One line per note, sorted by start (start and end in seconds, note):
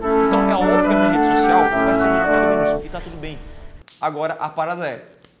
0.00 0.29 A3
0.00 0.56 C#4
0.00 0.57 E4
0.00 0.56 A4
0.29 0.57 G3
0.56 0.85 F#3
0.56 1.68 D4
0.56 0.82 A4
0.56 0.86 D5
0.82 1.12 G3
0.82 1.11 B4
0.82 1.13 E5
1.12 1.68 A3
1.12 1.42 A4
1.12 1.69 F#5
1.42 1.98 G4
1.70 2.24 A2
1.70 2.23 C#4
1.70 2.24 E5
1.98 2.82 F#4
2.23 2.80 D3
2.23 2.79 A3
2.23 2.80 D5